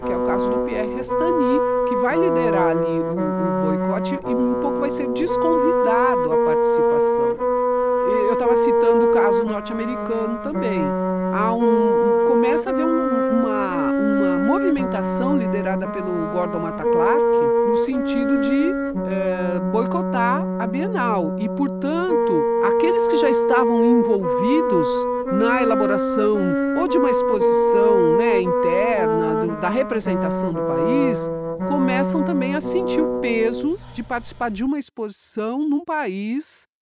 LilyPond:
\new Staff \with { instrumentName = "bassoon" } { \time 4/4 \tempo 4 = 57 b,4 b4 e4 fis4 | b,4 b4 ais4 b4 | ais4 gis4 fis4 ais4 | c'4 cis'4 fis4 gis4 |
ais4 cis'4 fis2~ | fis4 ais2 b4 | c'4 cis'8 b8 ais4 b8 a8 | gis8 fis8 e4 fis4 b,4 | }